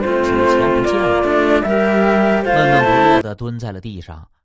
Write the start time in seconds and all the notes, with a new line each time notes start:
0.00 A3 C4 F4 C5
0.83 A#3 D5
1.23 A3 D4
1.62 G3 G4 A#4 E5
2.42 A3 F4 C5 F5
2.79 E4 A5